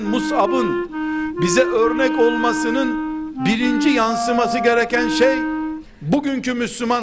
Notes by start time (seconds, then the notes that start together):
0.00 D#4
0.42 F4
0.89 D#4
1.33 F4
1.77 D#4
3.32 C4
3.58 D4
4.03 A#3
4.90 D#4